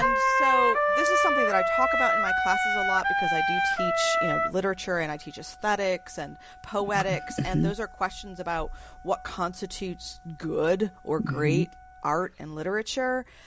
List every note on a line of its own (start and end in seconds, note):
0.00 0.74 C5
0.74 1.50 D5
1.51 2.25 E5
2.25 3.01 F#5
3.03 3.76 G5
3.76 4.52 E5
4.52 12.11 F#5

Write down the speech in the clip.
And so this is something that I talk about in my classes a lot because I do teach, you know, literature and I teach aesthetics and poetics. and those are questions about what constitutes good or mm-hmm. great mm-hmm. art and literature.